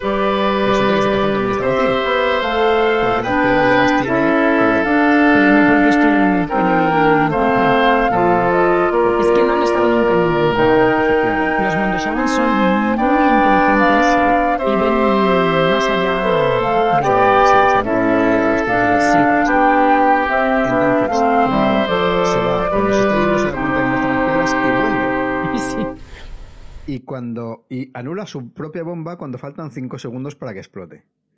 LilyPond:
<<
  \new Staff \with { instrumentName = "flute" } { \time 4/4 \tempo 4 = 74 d''2 e''4 f''4 | g''4 e''4 f''2 | g''4 f''4. dis''8 d''4~ | d''4 g''2 gis''4 |
g''4 f''4 e''2~ | e''8 f''8 g''4 e''4 f''4 | g''4 e''4 f''8 e''8 d''4~ | d''4 c''2. | }
  \new Staff \with { instrumentName = "oboe" } { \time 4/4 b'2 c''2 | b'4 a'2. | ais'4 c''4 a'4 ais'4~ | ais'2. c''4 |
d''2 c''2~ | c''4 d''4 a'2 | g'2 c''2 | b'4 g'2. | }
  \new Staff \with { instrumentName = "clarinet" } { \time 4/4 g'2. a'4 | d'4 e'4 d'2 | dis'8 d'8 c'4 f'2~ | f'4 dis'2. |
d'2 g'2 | a'4 g'4 e'4 d'4~ | d'4 c'8 d'8 c'4 a'4 | g'8 f'8 dis'2. | }
  \new Staff \with { instrumentName = "bassoon" } { \time 4/4 g2 c'8 b8 a4 | b4 cis'4 d'2 | c'8 ais8 a4 f4 ais4 | ais,4 dis4 dis'4 c'4 |
b2 c'2 | b8 a8 b4 cis'4 d'4 | b4 c'8 b8 a8 g8 f4 | g4 c2. | }
>>